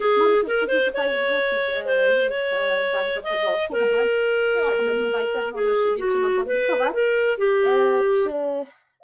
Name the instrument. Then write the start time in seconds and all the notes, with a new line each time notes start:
clarinet
0.00 G#4
0.46 A#4
0.68 C5
0.93 C#5
1.85 C5
2.30 C#5
3.23 D#5
3.71 A#4
5.54 G#4
5.98 F#4
6.45 B4
6.93 A#4
7.38 G4